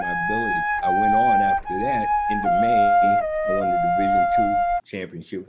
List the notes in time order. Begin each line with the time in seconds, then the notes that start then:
0.00 G#5
0.80 G5
1.64 G#5
2.44 F5
3.21 D#5
3.61 F5